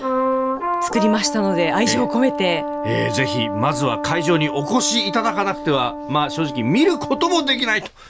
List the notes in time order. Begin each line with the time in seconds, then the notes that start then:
0.00 C4
0.60 F4
0.93 D#4
1.21 D4